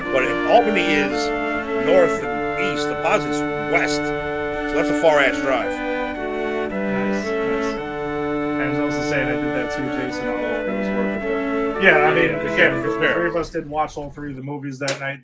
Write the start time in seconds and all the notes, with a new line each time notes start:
0.00 A#3 D4 F4 D5
0.54 A3 A#4 G5
0.85 G3
1.08 A3 A4 F5
1.62 C#4 E5
2.20 D3 D4 F5
2.75 F#5
4.54 D4
5.05 C#4
5.60 B3 B4 G5
6.14 A3 F#4 F#5
6.70 G3 B4 E5
7.22 A3 C#4 A4
7.77 D3 D4 F#5
9.57 D4
9.85 C#4
10.09 B3 B4
10.40 A3
10.65 G3 E5
11.19 A3 C#4 A4
11.74 F#4 D5
12.26 G#3 E4 B4 E5
12.71 D5
12.81 A3 A4 C#5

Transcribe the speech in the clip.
But Yeah. Albany is north and east. Deposit's west. So that's a far ass drive. nice, nice. I was also saying I did that too, Jason. Oh, it was worth it though. Yeah, I mean, yeah, for sure, again, the, three of us did watch all three of the movies that night.